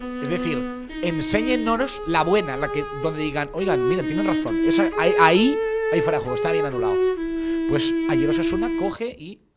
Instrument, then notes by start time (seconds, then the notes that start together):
viola
0.00 B3
0.89 D#4
1.76 G#4
3.58 F#4
3.99 D#4
4.48 E4
4.91 G#4
5.34 A4
6.26 G#4
6.71 F#4
7.16 E4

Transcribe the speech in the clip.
Es decir, enséñennos la buena, la que donde digan, oigan, miren, tienen razón, esa, ahí, ahí hay fuera de juego, está bien anulado. Pues ayer Osasuna coge y